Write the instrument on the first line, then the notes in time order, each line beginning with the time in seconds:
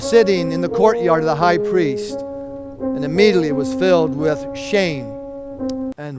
tuba
0.01 C#4
0.35 C4
0.70 A#3
1.39 G#3
2.08 C#4
2.80 C4
3.15 A#3
3.48 C4
4.19 C#4
5.59 C4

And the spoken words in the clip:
sitting in the courtyard of the high priest, and immediately was filled with shame and